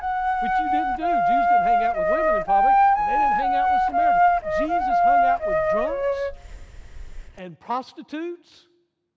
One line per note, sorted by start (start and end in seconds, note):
0.00 0.98 F#5
1.00 1.94 F5
1.94 2.43 D#5
2.47 2.94 G5
2.94 3.41 G#5
3.41 3.90 F#5
3.92 4.40 F5
4.42 4.66 D#5
4.67 4.78 F5
4.78 4.89 F#5
4.89 5.38 F5
5.39 5.86 D#5
5.86 6.35 C#5